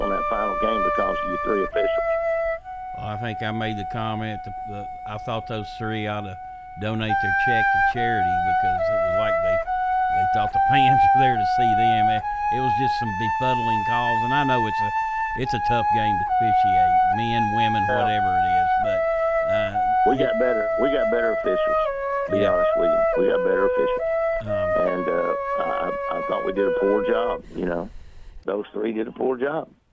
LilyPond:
\new Staff \with { instrumentName = "flute" } { \time 4/4 \tempo 4 = 70 d''2 e''4 fis''4~ | fis''1~ | fis''16 g''4 fis''4 e''4 fis''8.~ | fis''16 g''4 fis''4 gis''4 a''8.~ |
a''2 gis''4 fis''4 | gis''4 fis''4 e''4 fis''8 e''8~ | e''4 dis''8 cis''8 dis''8 e''8 b'4 | e''8 dis''8 cis''2 b'4 | }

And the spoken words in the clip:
on that final game because of you three officials. Well, I think I made the comment that the, I thought those three ought to donate their check to charity because it was like they they thought the fans were there to see them. It, it was just some befuddling calls, and I know it's a it's a tough game to officiate, men, women, Yeah. whatever it is. But uh, We got better. We got better officials. Be Yeah. honest with you, we got better officials. um, and uh, I, I thought we did a poor job. You know, those three did a poor job.